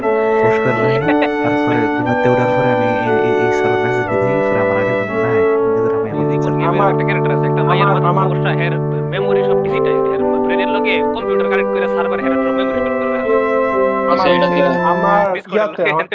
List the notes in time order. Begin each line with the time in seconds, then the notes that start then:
0.00 A3 C#4 A4 E5
1.01 D4 F#5
2.02 B3 B4 G5
3.04 A3 F#4 F#5
4.05 G3 B4 E5
5.07 A3 C#4 A4
5.58 D5
6.09 D3 A3 F#4
9.14 G3 B3 G4
9.67 A3 C4
10.17 B3 D4
10.67 A4
11.18 G3 G4 B4
12.20 C4 C5 E5
12.73 B3
13.22 A3 C4
13.71 G3
14.24 F3 F4 A5
14.74 E4